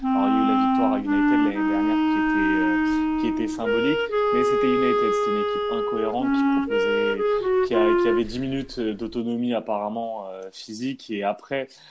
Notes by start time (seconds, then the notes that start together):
0.00 C4
1.03 D4
1.52 D#4
3.62 A#4
4.09 G#4
6.17 C#4
6.67 A#4
7.16 G#4
7.40 F#4
7.70 F4